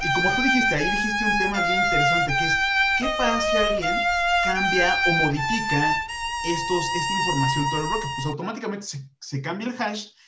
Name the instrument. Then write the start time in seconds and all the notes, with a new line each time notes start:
violin
0.00 G5
0.78 G#5
1.54 F5
2.28 G5
3.02 D#5
3.81 F5
4.54 G5
5.35 A5
6.08 A#5